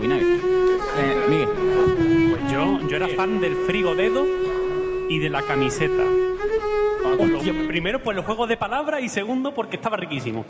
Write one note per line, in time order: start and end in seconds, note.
0.00 0.19 F#4
0.19 0.38 F4
0.38 0.78 F#4
0.79 1.56 G#4
1.56 1.96 F#4
1.96 2.36 E4
2.39 2.79 C#4
2.80 5.35 F#4
5.35 5.75 G#4
5.77 6.37 F#4
6.38 6.48 G#4
6.49 6.59 A4
6.59 6.99 G#4
6.99 7.19 F#4
7.19 7.39 E4
7.40 7.80 D#4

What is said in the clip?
vinagre. Eh, Miguel. Pues yo, yo era fan del frigo dedo y de la camiseta. Primero por los juegos de palabras y segundo porque estaba riquísimo.